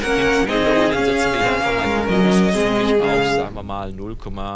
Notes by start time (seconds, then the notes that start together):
0.00 A#3 C#4 A#4 F#5
0.47 C4 D#4 G#4 D#5
0.91 C#4 F5
1.42 C4
1.60 A#3 A#4
1.84 G#3
2.08 F#3 D#5
2.52 G#3 C4 G#4
2.96 C#3 G#3
3.02 F5